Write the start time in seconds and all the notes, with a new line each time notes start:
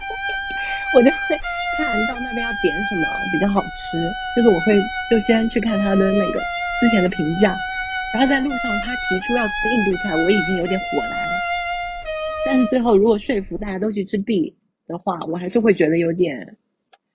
0.00 G5
1.43 F5
2.14 G5
3.57 F#5
5.67 D#5
6.37 F5
7.10 F#5
8.49 F5
8.86 F#5
9.21 G#5
9.92 F#5
10.65 F5
12.04 D#5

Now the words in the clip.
我就会看到那边要点什么比较好吃，就是我会就先去看他的那个之前的评价，然后在路上他提出要吃印度菜，我已经有点火来了。但是最后如果说服大家都去吃 B 的话，我还是会觉得有点，